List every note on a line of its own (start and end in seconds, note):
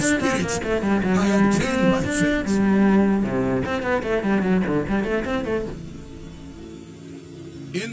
0.00 0.20 D4
0.20 0.40 C4
0.41 0.61 A#3
0.63 0.82 A3
0.82 1.02 G3
1.03 1.20 F#3
1.20 1.61 G3
1.63 2.03 C4
2.04 2.44 D4
2.45 3.23 G3
3.23 3.63 C3
3.65 3.82 C4
3.82 4.02 B3
4.02 4.23 A3
4.23 4.42 G3
4.42 4.62 F#3
4.66 4.87 D3
4.88 5.04 G3
5.04 5.24 A3
5.24 5.44 C4
5.45 5.65 A3